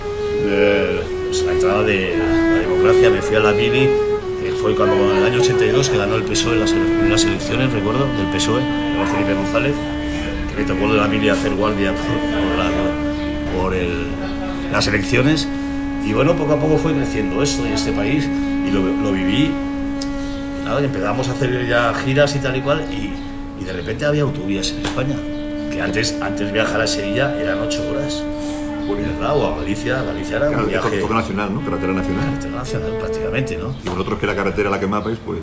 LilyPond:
\new Staff \with { instrumentName = "viola" } { \time 4/4 \tempo 4 = 57 gis'4 fis'4 e'8 fis'8 gis'4 | fis'2 e'4 d'4~ | d'2 cis'4 d'4~ | d'4 cis'2.~ |
cis'1~ | cis'2. d'4~ | d'1~ | d'2 cis'4 a4 | }